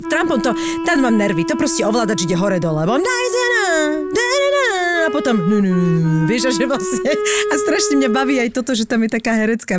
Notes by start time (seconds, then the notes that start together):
0.00 E4
2.82 F#4
4.93 G#4
5.68 F#4
6.00 D#4
6.35 E4
6.71 F#4
7.05 G#4